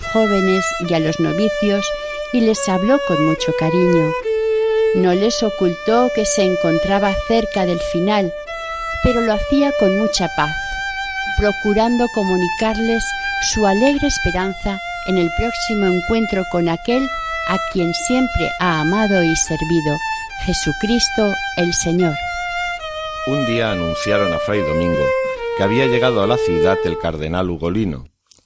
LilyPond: \new Staff \with { instrumentName = "violin" } { \time 4/4 \tempo 4 = 71 e''4 d''2 cis''4 | b'4 a'4 d''2~ | d''2 e''4 d''4 | g''2 a''4 g''4 |
a''8 g''8 f''2. | e''4 f''4 g''4 a''4 | g''2 f''4 dis''4 | d''4 c''4 ais'4 a'4 | }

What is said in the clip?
jóvenes y a los novicios y les habló con mucho cariño. No les ocultó que se encontraba cerca del final, pero lo hacía con mucha paz, procurando comunicarles su alegre esperanza en el próximo encuentro con aquel a quien siempre ha amado y servido, Jesucristo el Señor. Un día anunciaron a Fray Domingo que había llegado a la ciudad el cardenal Ugolino.